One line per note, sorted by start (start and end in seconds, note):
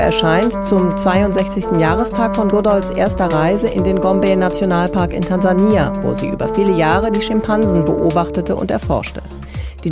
0.00 0.50 A3
0.50 1.57 G3
1.60 2.10 A3
2.10 2.63 G3
2.66 3.19 F#3
3.20 3.73 E3
3.73 5.33 D3
5.33 6.38 G3
6.38 7.45 A3
7.46 8.53 D3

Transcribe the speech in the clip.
erscheint zum 62. Jahrestag von Goodalls erster Reise in den Gombe Nationalpark in Tansania, wo sie über viele Jahre die Schimpansen beobachtete und erforschte. Die